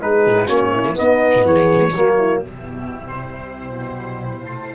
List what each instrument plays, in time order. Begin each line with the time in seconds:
0.00 tuba G#3, trombone D#4, horn G#4, trumpet B4
0.45 tuba A#3, trombone C#4, horn F#4, trumpet C#5
0.73 horn E4
0.93 trombone B3, horn D#4, trumpet D#5
1.00 tuba B3
1.44 tuba E3, horn G#4, trumpet C#5
1.91 tuba F#3, trombone A#3, horn F#4
2.18 horn E4